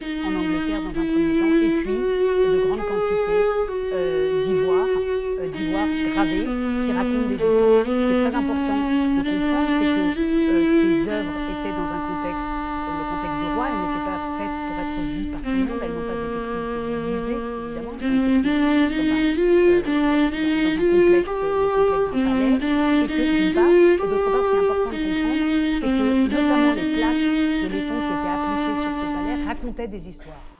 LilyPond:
\new Staff \with { instrumentName = "viola" } { \time 4/4 \tempo 4 = 65 dis'4 e'4 fis'4 gis'4 | fis'2 dis'4 b4 | a8 b8 cis'4 d'4 e'4 | d'1~ |
d'8. c'16 ais2~ ais8 c'8 | d'8 dis'8 f'8 d'8 dis'8 f'8 g'4 | c'8 d'8 dis'8 f'8 g'4 dis'4 | c'8 d'8 dis'4 d'2 | }